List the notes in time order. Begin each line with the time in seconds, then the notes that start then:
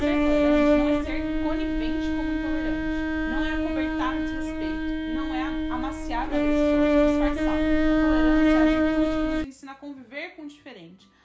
0.00 D4
1.03 D#4
6.31 D4
7.35 D#4